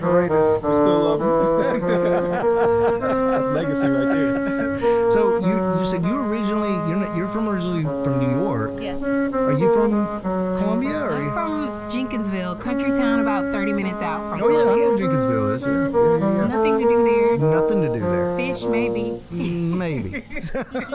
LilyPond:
\new Staff \with { instrumentName = "bassoon" } { \time 4/4 \tempo 4 = 100 f8 dis8 d4 e4 f4 | ais4 c'4 cis'2 | ais4 fis4 gis2~ | gis4 cis2 cis'8 c'8 |
ais8 gis8 fis4 gis2~ | gis4 cis'2 gis4 | ais4 c'4 cis'8 ais8 g8 a8 | ais4 dis4 f4 ais,4 | }